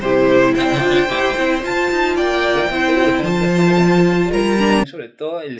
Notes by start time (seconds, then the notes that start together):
0.00 C3 E4 G4 C5
0.53 C4 C5 G5
0.80 D4 F4
1.09 E4 G4
1.36 C4 E4
1.61 F4 A5
1.90 D#4
2.15 A#3 D5 G5
2.70 C4 E4 C5
3.22 F3 F4 A5
4.30 G3 A#4 A#5
4.58 D4